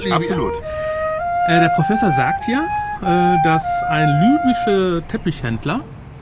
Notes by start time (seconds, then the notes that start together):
0.00 A#4
0.61 D#5
1.19 F5
1.78 G5
2.38 G#5
3.03 G5
3.62 F5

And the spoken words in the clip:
Libyer. Absolut. Äh, der Professor sagt ja, äh, dass ein libyscher Teppichhändler,